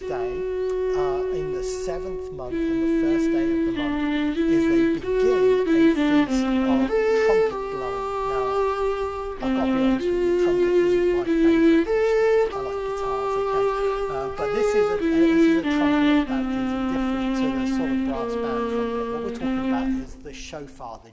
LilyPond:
\new Staff \with { instrumentName = "viola" } { \time 4/4 \tempo 4 = 96 fis'1 | e'2 d'4 e'4 | fis'4 e'8 d'8 c'4 a'4 | g'2. c'4 |
f'2 e'4 a'4 | g'2. gis'4 | e'4 d'4 c'2~ | c'4 ais2 c'4 | }